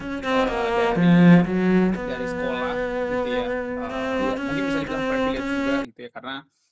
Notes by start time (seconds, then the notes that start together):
0.00 C#4
0.23 C4
0.48 A#3
0.96 F3
1.45 F#3
1.95 B3
3.89 C4
4.37 C#4
4.87 C4
5.37 C#4